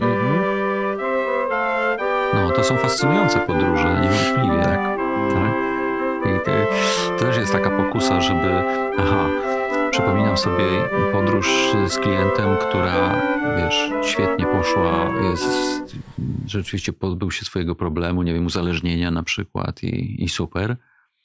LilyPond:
<<
  \new Staff \with { instrumentName = "trumpet" } { \time 4/4 \tempo 4 = 121 d''2 e''4 f''4 | g''4 e''4 f''4 g''8 f''8 | e''4 d''4 c''2~ | c''8 d''8 e''4 d''2 |
e''2 g''4 e''4 | f''8 e''8 d''2 c''4 | e''4 fis''4 g''4 fis''4 | e''4 d''4 cis''4 b'4 | }
  \new Staff \with { instrumentName = "saxophone" } { \time 4/4 b'2 c''2 | d''4 c''8 ais'8 a'4 g'4~ | g'1~ | g'4 c''2 b'4 |
g'1 | c''2 b'4 g'4 | c''2 b'4 a'4 | b'8 cis''8 fis'8 b'4 ais'8 fis'4 | }
  \new Staff \with { instrumentName = "clarinet" } { \time 4/4 g'2. a'4 | g'2 f'4 d'4~ | d'8 c'4 b8 e'2~ | e'4 a'2 g'8 d'8 |
c'2 d'4 c'8 d'8 | c'4 a'4 g'8 f'8 e'4 | g'4 a'4 d'2~ | d'8 cis'8 d'8 e'4. d'4 | }
  \new Staff \with { instrumentName = "bassoon" } { \time 4/4 g2 c'8 b8 a4 | b4 c'4 d'4 b4 | c'4 g4 c2 | c'8 b8 a8 g8 f4 g4 |
c4 c'4 b4 c'8 b8 | a8 g8 f4 g4 c4 | c'8 b8 a4 b8 cis'8 d'4 | gis8 ais8 b4 fis4 b,4 | }
>>